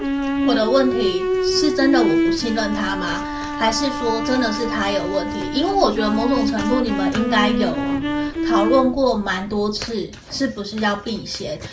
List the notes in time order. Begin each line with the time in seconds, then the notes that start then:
0.00 C#4
0.62 F#4
1.79 E4
2.40 D4
5.95 C#4
6.56 D4
6.87 C#4
7.14 B3
7.74 C#4
8.01 D4
8.35 E4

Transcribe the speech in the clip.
我的问题是真的我不信任他吗？还是说真的是他有问题？因为我觉得某种程度你们应该有讨论过蛮多次，是不是要避嫌？